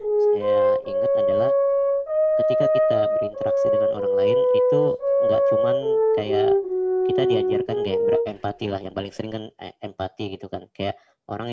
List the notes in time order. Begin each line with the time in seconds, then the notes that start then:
0.00 G#4
0.40 C5
0.84 C#5
2.06 D#5
3.33 C#5
3.95 B4
4.99 C#5
5.81 A4
6.25 G4
6.63 F#4
7.68 G#4
7.89 A#4